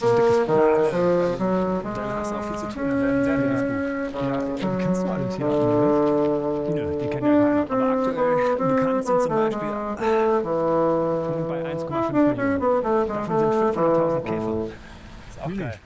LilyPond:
\new Staff \with { instrumentName = "bassoon" } { \time 4/4 \tempo 4 = 131 ais4 dis4 f4 fis4 | gis2 cis'2~ | cis'4 cis4 fis4.~ fis16 d16~ | d2.~ d8. d'16~ |
d'8. c'4 b4 c'4 b16~ | b16 a8 gis4 a4 e4~ e16~ | e2 e'8 d'8 cis'8 b8 | a8 gis8 a4 e4 a,4 | }